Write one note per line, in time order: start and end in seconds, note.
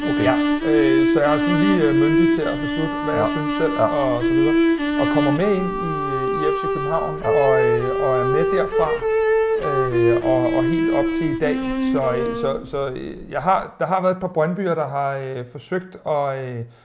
0.00 0.60 D4
0.60 1.20 E4
1.24 1.79 D4
1.79 2.39 E4
2.40 4.20 D4
4.20 4.77 E4
4.77 5.37 D4
5.41 7.21 G4
7.23 7.79 A4
7.79 8.69 G4
8.71 8.86 A4
8.86 8.99 A#4
8.99 9.59 A4
9.62 9.91 G4
9.91 10.21 F4
10.22 11.41 E4
11.41 12.01 C4
12.01 12.61 A#3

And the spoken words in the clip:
Okay. Ja, øh, så jeg er sådan lige øh, myndig til at beslutte, hvad Ja. jeg synes selv, Ja. og så videre. Og kommer med ind i, øh, i FC København, Ja. og, øh, og er med derfra, øh, og, og helt op til i dag. Så, øh, så, så jeg har, der har været et par Brøndbyer, der har øh, forsøgt at, øh,